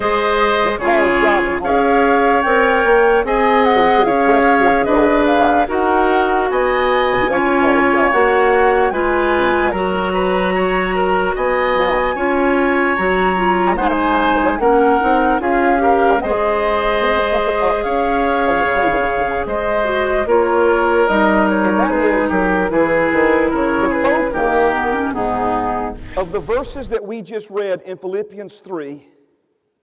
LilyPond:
<<
  \new Staff \with { instrumentName = "flute" } { \time 4/4 \tempo 4 = 74 dis''4 cis''4 f''4 g''4 | gis''8 fis''8 f''4 dis''8 f''8 fis''4 | gis''2 fis''4 gis''4 | ais''2 gis''2 |
ais''4 gis''4 fis''4 f''4 | dis''2 f''2 | dis''4 cis''4 dis''8 cis''8 b'8 ais'8 | b'4 cis''8 b'8 ais'4 gis'4 | }
  \new Staff \with { instrumentName = "oboe" } { \time 4/4 c''4 gis'4 cis''2 | dis''4 cis''4 b'4 ais'4 | dis''4 cis''2 b'4 | ais'8 b'8 cis''8 ais'8 dis''4 cis''4~ |
cis''4 c''4 ais'4 gis'8 ais'8 | c''2 cis''2 | c''4 ais'2 gis'8 g'8 | gis'4 ais'8 gis'8 g'4 dis'4 | }
  \new Staff \with { instrumentName = "clarinet" } { \time 4/4 gis'4 f'4 gis'4 ais'4 | gis'2. fis'4~ | fis'4 f'4 fis'4 f'4 | fis'2. f'4 |
fis'8 f'8 dis'4 cis'8 dis'8 f'8 g'8 | gis'1~ | gis'8 fis'8 f'4 dis'2 | e'2 ais8 b16 cis'16 b4 | }
  \new Staff \with { instrumentName = "bassoon" } { \time 4/4 gis4 cis4 cis'4 c'8 ais8 | c'4 cis'4 d'4 dis'4 | b4 cis'4 ais4 gis4 | fis2 b4 cis'4 |
fis4 gis4 ais8 c'8 cis'4 | gis2 cis'4 cis4 | gis4 ais4 g4 gis8 fis8 | e8 dis8 cis4 dis4 gis,4 | }
>>